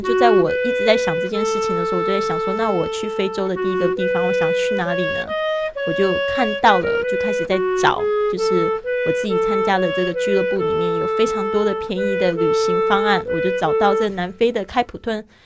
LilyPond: \new Staff \with { instrumentName = "clarinet" } { \time 4/4 \tempo 4 = 136 fis'4 b'2 a'4~ | a'1 | fis'4 b'2 cis''4 | dis''4 cis''2 b'8 ais'8 |
b'4 fis'4 gis'4 a'4 | b'4 a'4 cis''4 b'4 | a'2. b'4 | a'2 b'4 a'4 | }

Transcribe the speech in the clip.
就在我一直在想这件事情的时候，我就在想说，那我去非洲的第一个地方，我想要去哪里呢？我就看到了，我就开始在找，就是我自己参加的这个俱乐部里面有非常多的便宜的旅行方案，我就找到这南非的开普敦，